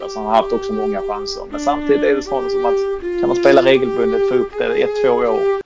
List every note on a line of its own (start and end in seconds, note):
0.00 1.50 G4
1.51 2.25 D4
2.25 3.00 G4
3.01 3.74 F4
3.74 4.49 G4
4.51 5.25 G#4
5.25 5.61 G4